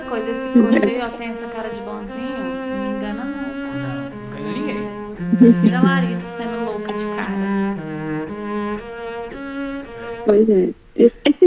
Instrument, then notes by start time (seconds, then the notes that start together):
cello
0.00 C4
1.05 A#3
2.08 C4
3.08 C#4
4.11 G#3
5.19 F3
6.20 A#3
6.71 G#3
7.26 G3
7.76 D#3
8.28 G#3
8.79 A#3
9.32 C#4
9.84 A#3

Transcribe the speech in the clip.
coisa, esse aí, ó, tem essa cara de bonzinho, não me engana não, tá? Não, não engana ninguém. Prefiro a Larissa sendo louca de cara. É. Pois é. Esse